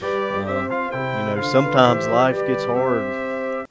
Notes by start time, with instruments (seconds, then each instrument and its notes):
0.00 tuba G3, trombone G4, horn B4, trumpet D5
0.46 tuba C4, horn C5, trumpet E5
0.70 trombone F4, trumpet F5
0.91 tuba C3, trombone E4, trumpet G5
1.35 tuba D3, trombone F4, trumpet F5
1.60 horn B4
1.81 tuba E3, trombone G4, horn C5, trumpet E5
2.08 tuba F3
2.27 tuba G3, horn B4, trumpet D5
2.74 tuba C4, horn C5, trumpet E5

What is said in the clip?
Uh, you know, sometimes life gets hard.